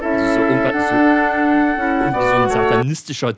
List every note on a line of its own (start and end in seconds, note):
0.00 0.72 C#4
0.00 0.71 E4
0.00 2.12 A4
0.00 0.71 E5
0.71 1.76 D4
0.71 2.82 F#5
1.76 2.11 C#4
1.76 2.12 E4
2.12 2.48 B3
2.12 2.82 F#4
2.12 2.48 D5
2.49 2.82 A3
2.49 2.82 C#5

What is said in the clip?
Also so irgendwas, so irgendwie so ein satanistischer